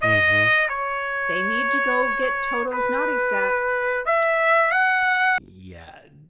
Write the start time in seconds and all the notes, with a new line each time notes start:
0.01 D#5
0.68 C#5
2.71 B4
4.05 E5
4.71 F#5